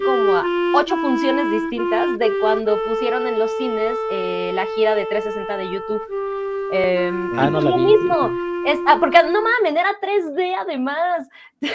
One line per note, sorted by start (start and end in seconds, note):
0.00 0.41 G4
0.41 0.85 F4
0.85 1.72 E4
1.74 2.18 F4
2.18 2.62 G4
2.62 6.08 A4
6.08 6.93 G4
6.93 9.54 F4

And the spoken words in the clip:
como a ocho funciones distintas de cuando pusieron en los cines eh, la gira de 360 de YouTube. Em, ah, no lo mismo. Es, ah, porque no mames, era 3D además.